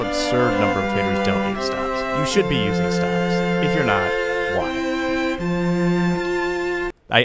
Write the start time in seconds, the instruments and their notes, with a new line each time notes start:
0.00 cello B3, viola D4, violin D5 F5
0.38 violin C5
0.75 cello G3, viola G4, violin B4
1.54 cello C4, violin C5 E5
2.29 cello F3, viola A4, violin F5
3.84 cello F4
4.60 cello C4, viola E4, violin G5
5.38 cello F3, viola F4, violin A5
6.16 cello F4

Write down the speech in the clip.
absurd number of traders don't use stops. You should be using stops. If you're not, why? I,